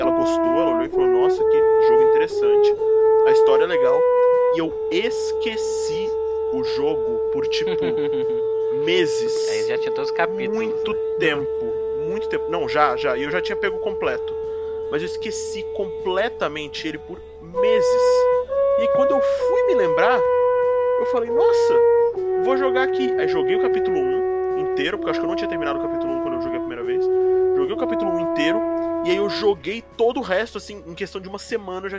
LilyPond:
\new Staff \with { instrumentName = "horn" } { \time 4/4 \tempo 4 = 65 e'4 fis'8 a'4 gis'8 a'4 | b'4 a'2.~ | a'1~ | a'1~ |
a'2. b'4 | cis''4 b'2 ais'4 | fis'2. e'4~ | e'4 fis'4 e'2 | }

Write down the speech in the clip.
ela gostou, ela olhou e falou: Nossa, que jogo interessante, a história é legal e eu esqueci o jogo por tipo meses. Aí já tinha todos os capítulos. Muito né? tempo, muito tempo. Não, já, já. E eu já tinha pego completo. Mas eu esqueci completamente ele por meses. E aí quando eu fui me lembrar, eu falei, nossa, vou jogar aqui. Aí joguei o capítulo 1 inteiro, porque eu acho que eu não tinha terminado o capítulo 1 quando eu joguei a primeira vez. Joguei o capítulo 1 inteiro, e aí eu joguei todo o resto, assim, em questão de uma semana eu já